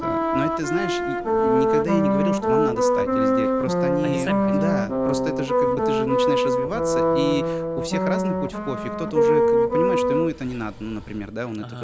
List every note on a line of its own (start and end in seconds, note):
0.00 0.61 E4
0.62 1.23 F4
1.24 1.85 A3
1.86 2.40 G3
2.40 2.71 A3
2.75 3.05 B3
3.05 3.65 C4
3.65 4.26 F3
4.26 4.87 G3
4.87 5.47 C3
5.47 5.76 B3
5.76 6.06 A3
6.06 6.67 B3
6.73 7.90 E3
7.90 8.50 F#3
8.52 9.12 G#3
9.13 9.68 A#3
9.68 10.29 B3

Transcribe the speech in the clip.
э, Но это, знаешь, никогда я не говорил, что вам надо стать или сделать. Просто они... Они сами хотели. Да, просто это же как бы ты же начинаешь развиваться, и у всех разный путь в кофе. Кто-то уже как бы понимает, что ему это не надо, ну, например, да, он Ага.